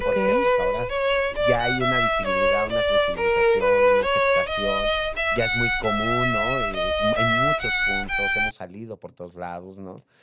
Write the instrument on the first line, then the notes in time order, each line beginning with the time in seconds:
violin
0.00 B4
0.89 C#5
1.35 D5
1.59 F#5
1.80 E5
2.24 C#5
2.69 D5
3.16 A#4
3.60 B4
4.02 C#5
4.46 D#5
5.16 E5
5.38 F#5
5.83 E5
6.74 D#5
7.16 E5
7.59 F#5
8.08 G5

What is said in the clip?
Porque pues ahora ya hay una visibilidad, una sensibilización, una aceptación, ya es muy común, ¿no? Eh, hay muchos puntos, hemos salido por todos lados, ¿no?